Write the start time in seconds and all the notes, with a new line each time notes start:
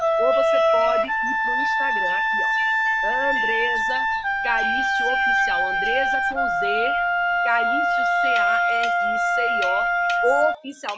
0.00 E5
1.07 A5
4.22 G5
6.34 F5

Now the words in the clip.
ou você pode ir para o Instagram, aqui, ó. Andresa Carício Oficial. Andresa com Z, Carício C-A-R-I-C-I-O, oficial.